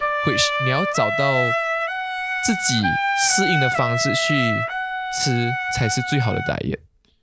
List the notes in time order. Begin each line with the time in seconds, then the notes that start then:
0.00 D5
0.94 E5
1.87 F#5
2.83 G5
3.29 F#5
3.75 E5
4.68 F#5